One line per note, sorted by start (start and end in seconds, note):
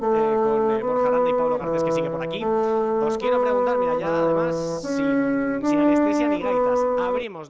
0.00 0.80 A3
0.80 1.60 B3
1.60 2.39 E3
2.39 3.19 A3
3.20 4.00 B3
4.00 4.80 E3
4.82 5.61 C#4
5.61 6.39 D4
6.39 7.19 B3